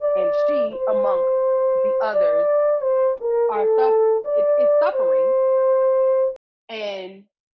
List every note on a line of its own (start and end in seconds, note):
0.00 0.71 D5
0.71 2.12 C5
2.12 2.81 D5
2.81 3.16 C5
3.20 3.52 A#4
3.52 4.23 A4
4.24 4.93 D5
4.93 6.34 C5